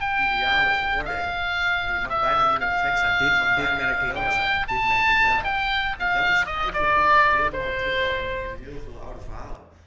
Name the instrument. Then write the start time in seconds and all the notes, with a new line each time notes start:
oboe
0.00 G5
1.05 F5
2.09 E5
2.60 F5
4.14 G5
4.67 A5
5.44 G5
5.99 F5
6.46 D#5
6.73 D5
7.52 C5